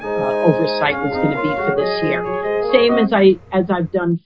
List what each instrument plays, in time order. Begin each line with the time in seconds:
0.00 tuba G#3, trombone D#4, horn C5, trumpet G#5
0.87 trombone C#4, tuba C#4, horn G#4, trumpet F5
1.12 tuba C4, trombone D#4
1.32 tuba A#3, trombone F4, horn C#5
1.57 tuba G#3, trombone F#4
1.77 tuba F#3, trombone G#4, trumpet D#5
2.00 tuba F3, horn C5
2.23 tuba F#3, horn C#5, trumpet C#5
2.43 tuba G#3, horn C5, trumpet D#5
2.61 tuba A#3, horn C#5
2.68 trumpet C#5
2.86 tuba C4, trombone F#4, horn D#5, trumpet D#5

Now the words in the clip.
uh, oversight was going to be for this year. Same as I as I've done